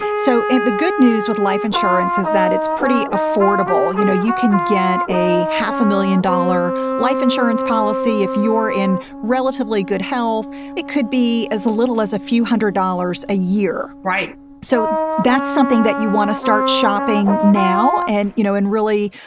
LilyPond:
\new Staff \with { instrumentName = "trombone" } { \time 4/4 \tempo 4 = 106 gis'2. f'4 | dis'4 cis'8 dis'8 f'8 g'8 gis'8 fis'8 | f'4 dis'4 cis'4 c'4~ | c'1 |
cis'1~ | cis'1~ | cis'2 dis'4 cis'4~ | cis'4 c'4 cis'8 dis'8 f'4 | }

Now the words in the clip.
So the good news with life insurance is that it's pretty affordable. You know, you can get a half a million dollar life insurance policy if you're in relatively good health. It could be as little as a few hundred dollars a year. Right. So that's something that you want to start shopping now and you know and really